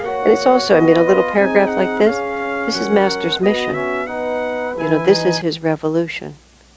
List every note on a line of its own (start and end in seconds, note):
0.00 0.67 A#3
0.00 1.05 F#4
0.00 0.68 C#5
0.00 0.71 F#5
0.68 1.38 B3
0.68 1.35 B4
0.68 1.37 D#5
1.05 1.38 F4
1.37 2.05 C4
1.37 2.05 D#4
1.37 2.72 G#4
1.37 1.67 G#5
1.67 2.01 F#5
2.05 3.39 C#4
2.05 2.72 C#4
2.05 2.72 F5
2.72 3.40 F#3
2.72 3.40 A#4
2.72 3.40 F#5
3.40 3.73 B3
3.40 4.76 B3
3.40 4.07 F#4
3.40 3.73 D#5
3.73 4.07 C#4
3.73 4.06 E5
4.06 4.74 D#4
4.06 5.41 B4
4.06 4.74 F#5
4.76 5.41 E3
4.76 5.08 E4
4.76 5.41 G#5
5.08 5.41 D#4